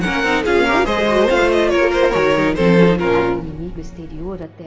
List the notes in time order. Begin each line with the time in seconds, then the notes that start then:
0.00 A#3 C#4 A#4 F#5
0.22 C4 D#4
0.43 C#4 F4 G#4 F5
0.64 G4 A#4
0.84 G#3 G#4 C5 D#5
1.07 F#4
1.29 A3 F4 F5
1.51 D#5
1.69 A#3 A#4 C#5
1.92 C5
2.11 D#3 F#4 C#5
2.37 D#4
2.55 F3 C4 A4 C5
2.78 C#4
2.86 D#4
2.98 A#2 C#4 F4 A#4